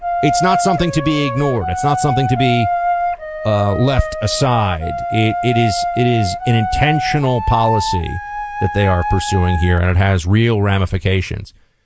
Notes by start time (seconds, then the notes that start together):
0.00 F5
0.78 C#5
1.59 F#5
2.35 F5
3.18 D#5
4.79 F5
6.38 F#5
7.20 A5
7.99 G#5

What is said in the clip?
It's not something to be ignored. It's not something to be uh, left aside. It it is it is an intentional policy that they are pursuing here, and it has real ramifications.